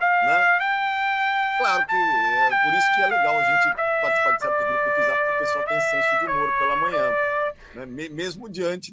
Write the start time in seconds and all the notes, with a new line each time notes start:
0.00 F5
0.59 G5
1.87 A5
2.50 G5
3.10 F5
3.76 E5
4.41 D5
5.66 E5
6.27 C#5
6.92 D5